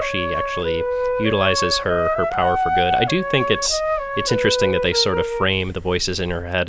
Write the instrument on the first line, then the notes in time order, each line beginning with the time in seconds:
flute
0.00 C#5
0.62 B4
1.23 C#5
1.87 D#5
2.15 E5
2.30 F#5
3.07 C#5
3.69 D#5
3.98 C#5
4.27 B4
4.90 A#4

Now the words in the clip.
she actually utilizes her her power for good. I do think it's it's interesting that they sort of frame the voices in her head